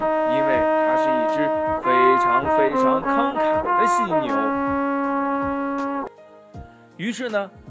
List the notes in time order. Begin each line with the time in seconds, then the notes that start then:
0.00 D#4
1.82 F4
2.43 D#4
2.71 C4
3.04 C#4
3.34 D#4
3.64 F4
4.09 D#4
4.25 C#4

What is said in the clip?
因为它是一只非常非常慷慨的犀牛。于是呢，